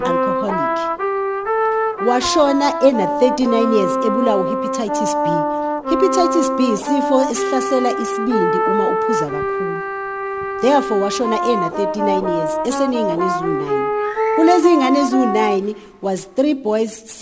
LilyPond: \new Staff \with { instrumentName = "trombone" } { \time 4/4 \tempo 4 = 123 c'4 e'4 g'4 a'4 | g'8 f'8 e'4 d'4 c'4~ | c'2 d'2 | c'2 d'4 g'4~ |
g'4 a'2 g'4~ | g'2. f'4 | dis'8 d'8 dis'4 cis'8 dis'8 f'8 g'8 | gis'4 a'4 f'4 fis'4 | }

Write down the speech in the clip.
alcoholic. Washona ena 39 years ebulawa hepatitis B. Hepatitis B isifo esihlasela isibindi uma uphuza kakhulu. Therefore washona ena 39 years eseningane ezu9 kulezi ingane ezu9 was 3 boys